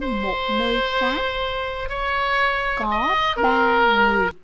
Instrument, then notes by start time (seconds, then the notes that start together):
oboe
0.00 C5
1.89 C#5
2.91 D#5
3.36 A#4